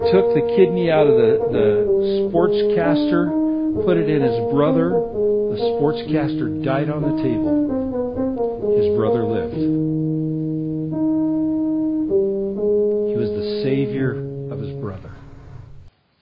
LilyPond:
\new Staff \with { instrumentName = "tuba" } { \time 4/4 \tempo 4 = 129 ais2 a4 ais16 gis8. | g4 gis4 d'4 dis'4 | gis4 ais4 c'8 ais8 gis4 | ais4 dis2 dis'4 |
d'8 c'8 b8 c'8 ais8 gis4 ais8~ | ais8 dis2. dis'8~ | dis'2 g4 gis4~ | gis2 cis2 | }